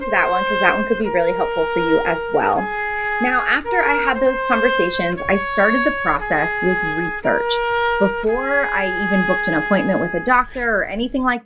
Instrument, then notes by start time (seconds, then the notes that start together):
oboe
0.00 C5
1.04 A#4
2.55 G#4
3.64 A#4
4.14 C5
5.16 C#5
6.19 G#4
7.23 A#4
8.27 G#4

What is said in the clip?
to that one because that one could be really helpful for you as well. Now, after I had those conversations, I started the process with research. Before I even booked an appointment with a doctor or anything like